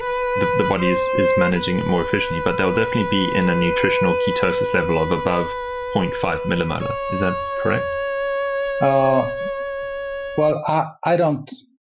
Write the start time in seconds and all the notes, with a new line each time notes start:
0.00 B4
0.77 C5
1.54 B4
6.79 C#5